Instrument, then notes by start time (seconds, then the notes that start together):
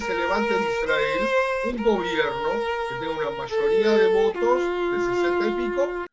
violin
0.00 A#4
0.86 C5
1.77 A#4
3.49 A4
4.34 F4